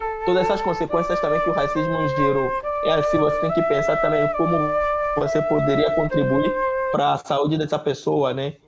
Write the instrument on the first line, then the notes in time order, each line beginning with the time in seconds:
flute
0.00 A4
0.89 D5
1.75 C5
2.62 D5
3.48 E5
4.33 D5
5.22 E5
6.09 C5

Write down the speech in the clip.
todas essas consequências também que o racismo gerou. É assim, você tem que pensar também como você poderia contribuir para a saúde dessa pessoa, né?